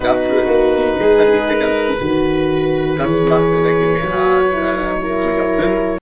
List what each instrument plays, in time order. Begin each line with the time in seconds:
0.00 tuba B3, horn D#4, viola F#4, oboe B4
0.46 tuba A#3
0.98 tuba G#3, viola G#4
1.49 viola A#4
1.98 tuba D#3, horn F#4, viola B4
3.00 tuba E3, horn G#4, oboe C#5
4.02 tuba F#3, horn F#4
4.52 horn E4
4.76 horn D#4
5.00 horn E4, viola A#4